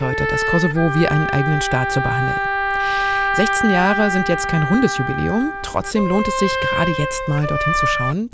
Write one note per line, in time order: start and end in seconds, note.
0.00 0.74 A4
0.75 5.94 G4
5.94 7.41 C5
7.41 8.13 D5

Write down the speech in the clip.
heute, das Kosovo wie einen eigenen Staat zu behandeln. 16 Jahre sind jetzt kein rundes Jubiläum, trotzdem lohnt es sich gerade jetzt mal dorthin zu schauen.